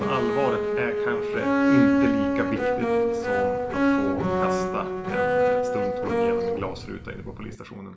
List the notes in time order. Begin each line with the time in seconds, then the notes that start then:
0.00 G#3
1.39 C#4
2.58 B3
2.80 A#3
3.23 B3
3.72 C#4
4.21 F#3
5.10 B3
6.08 A#3